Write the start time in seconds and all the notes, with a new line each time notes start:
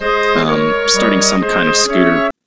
0.00 G#3 G#4 C5 D#5
0.46 A#4 C#5
0.93 G3 D#5
1.39 G#3 G#4 C5
1.84 C#4 C#5
1.90 E5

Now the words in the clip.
um, starting some kind of scooter